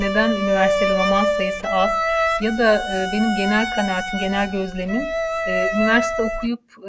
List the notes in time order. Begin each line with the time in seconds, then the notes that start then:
0.00 D5
1.63 E5
2.41 F#5
4.88 E5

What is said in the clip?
neden üniversiteli roman sayısı az? Ya da e, benim genel kanaatim, genel gözlemim e, üniversite okuyup